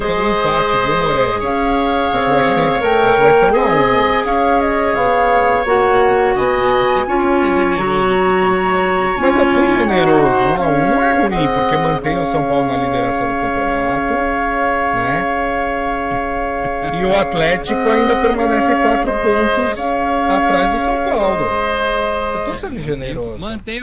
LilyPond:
<<
  \new Staff \with { instrumentName = "flute" } { \time 4/4 \tempo 4 = 85 dis''2 f''2 | g''4 gis''4 f''8 dis''8 f''4 | fis''4 gis''2 ais''4~ | ais''4 gis''4 fis''4 f''4 |
fis''4 f''2.~ | f''1~ | f''4 fis''4 f''4 dis''4 | f''2 dis''2 | }
  \new Staff \with { instrumentName = "oboe" } { \time 4/4 c''2 cis''2~ | cis''4 dis''4 cis''2~ | cis''4 dis''4 cis''2~ | cis''2~ cis''8 c''8 cis''4 |
dis''4 cis''2.~ | cis''1~ | cis''4 dis''4 cis''4 c''4 | cis''2 c''2 | }
  \new Staff \with { instrumentName = "clarinet" } { \time 4/4 gis'1 | ais'4 gis'2. | fis'2 f'4 fis'4~ | fis'4 f'4 fis'4 gis'4~ |
gis'1~ | gis'1~ | gis'1~ | gis'1 | }
  \new Staff \with { instrumentName = "bassoon" } { \time 4/4 gis2 cis'4 c'4 | a8 ais8 c'4 cis'4 b4 | ais4 b4 cis'4 fis4~ | fis4 cis'4 dis'4 cis'4 |
c'4 cis'2.~ | cis'1~ | cis'4 c'4 cis'4 gis4 | cis'2 gis2 | }
>>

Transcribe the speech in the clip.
pelo empate, viu, Morelli? Acho que vai é. ser. Acho que vai ser um a um hoje. Puta, você, você te dizer, você que tem que ser generoso com o São Paulo, viu? Mas eu fui não, generoso, um a um não é ruim, porque mantém o São Paulo na liderança do campeonato, né? e o Atlético ainda permanece quatro pontos atrás do São Paulo. Eu tô é, sendo generoso. Mantém